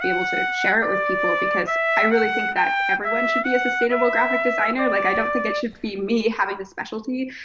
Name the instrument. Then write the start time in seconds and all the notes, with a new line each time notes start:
trumpet
0.00 F#5
0.81 D5
1.66 E5
2.11 F#5
2.55 G5
3.03 E5
3.44 F#5
3.89 E5
4.77 D5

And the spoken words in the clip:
be able to share it with people because i really think that everyone should be a sustainable graphic designer. Like i don't think it should be me having the specialty.